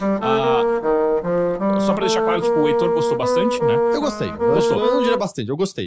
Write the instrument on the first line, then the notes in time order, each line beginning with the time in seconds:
bassoon
0.00 G3
0.20 A3
0.41 A#3
0.82 D#3
1.22 F3
1.59 G3
1.99 A3
2.40 A#3
3.19 B3
3.59 A#3
4.00 G#3
4.38 A#3
4.79 B3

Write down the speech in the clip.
Ah, que- só pra deixar claro, tipo, o Heitor gostou bastante, né? Eu gostei. Eu, Gostou? acho- eu não diria bastante, eu gostei.